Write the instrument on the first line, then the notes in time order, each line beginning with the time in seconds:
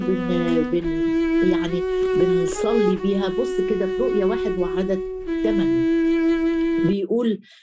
viola
0.00 B3
0.84 E4
1.68 F#4
2.54 G#4
2.98 F#4
5.27 E4